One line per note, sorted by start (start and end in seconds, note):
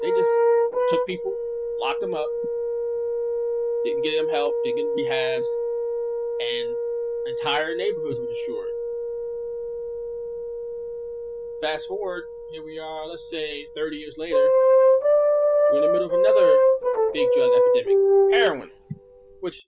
0.00 0.71 A#4
0.72 1.08 B4
1.08 14.30 A#4
14.30 15.01 C5
15.01 16.08 D5
16.09 16.81 C5
16.81 16.95 B4
16.95 17.13 A4
17.16 17.85 B4
17.85 18.56 G4